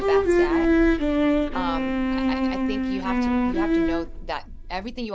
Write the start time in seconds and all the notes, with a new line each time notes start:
0.00 G4
0.24 F4
0.49 E4
0.99 D4
1.53 C4
3.04 B3
3.54 E4